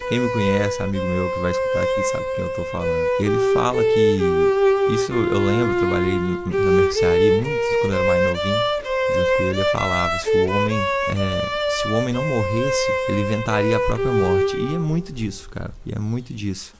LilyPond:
\new Staff \with { instrumentName = "violin" } { \time 4/4 \tempo 4 = 129 b'2 c''2~ | c''2 b'4 g'4 | a'4 g'2 f'4~ | f'2 g'4 a'4 |
ais'4 c''4 d''4 c''4~ | c''8 d''8 e''4 a'8 b'8 cis''4 | d''2 c''2~ | c''4 b'4 g'2 | }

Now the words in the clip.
Quem me conhece, amigo meu que vai escutar aqui, sabe quem eu tô falando. Ele fala que isso eu lembro, trabalhei na mercearia muito quando eu era mais novinho. Junto com ele, falava: se o homem, é, se o homem não morresse, ele inventaria a própria morte. E é muito disso, cara. E é muito disso.